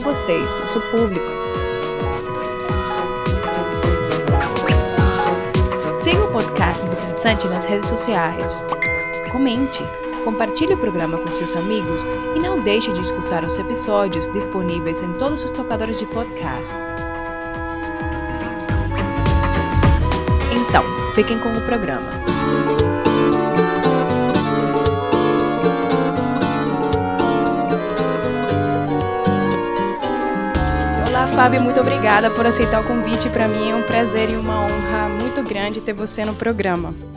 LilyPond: <<
  \new Staff \with { instrumentName = "flute" } { \time 4/4 \tempo 4 = 54 e''2 dis''4 e''4 | fis''8. e''16 dis''4 e''2~ | e''4 fis''2.~ | fis''2. gis''4~ |
gis''4 a''4 b''4 gis''4~ | gis''4 fis''4 f''2 | fis''8 f''8 dis''8 f''8 fis''8 ais''8 gis''8 fis''8 | f''4 dis''2 cis''4 | }
  \new Staff \with { instrumentName = "oboe" } { \time 4/4 b'4 cis''4 b'2 | cis''4 b'2.~ | b'1~ | b'1~ |
b'4 cis''4 dis''2 | cis''8 b'8 a'8 b'8 cis''4. b'8 | ais'4 b'4 cis''4 gis'4~ | gis'8 cis''4. c''4 gis'4 | }
  \new Staff \with { instrumentName = "clarinet" } { \time 4/4 gis'4 fis'2 gis'4 | fis'2 gis'2~ | gis'4 dis'2.~ | dis'2. e'4~ |
e'2 fis'2 | f'4 fis'4 gis'4 cis'4~ | cis'4 gis'4 fis'8 f'8 dis'4 | f'8 fis'8 gis'8 dis'8 gis'8 fis'8 f'4 | }
  \new Staff \with { instrumentName = "bassoon" } { \time 4/4 gis4 ais4 b4 e4 | ais4 b4 e2~ | e4 b2.~ | b2. e'4 |
dis'4 cis'4 b4 c'4 | cis'8 d'16 cis'16 d'4 cis'8 b8 ais8 gis8 | fis4 gis4 ais4 c'4 | cis'4 gis2 cis4 | }
>>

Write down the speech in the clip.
vocês, nosso público. Siga o podcast Independente nas redes sociais. Comente, compartilhe o programa com seus amigos e não deixe de escutar os episódios disponíveis em todos os tocadores de podcast. Então, fiquem com o programa. Olá, Fábio, muito obrigada por aceitar o convite. Para mim é um prazer e uma honra muito grande ter você no programa.